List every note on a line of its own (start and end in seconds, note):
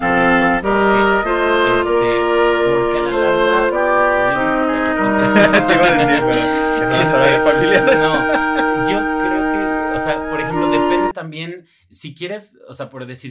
0.00 0.61 F3
0.00 0.61 C4
0.00 0.63 A4
0.00 0.62 F5
0.61 1.23 G3
0.61 1.24 G4
0.61 1.25 A#4
0.61 1.83 D#5
1.23 1.85 A3
1.23 4.33 F4
1.23 1.85 C5
1.83 3.10 A#3
1.83 3.08 A#4
1.83 3.07 D5
3.10 3.70 A3
3.10 3.72 C5
3.10 3.71 C5
3.70 4.31 B3
3.70 4.66 G4
3.70 4.32 D5
4.32 4.95 C4
4.32 5.88 D#4
4.32 5.56 D#5
4.66 4.95 G#4
4.95 5.56 G3
4.95 5.57 A#4
5.56 5.87 G#3
5.56 5.86 C5
5.56 6.17 F5
5.86 6.18 A#3
5.86 6.18 D4
5.86 11.11 A#4
6.18 9.27 D#3
6.18 10.51 D#4
6.18 10.20 G5
9.32 10.51 D#4
10.20 10.50 G#5
10.50 11.11 D4
10.50 11.11 F4
10.50 11.11 A#5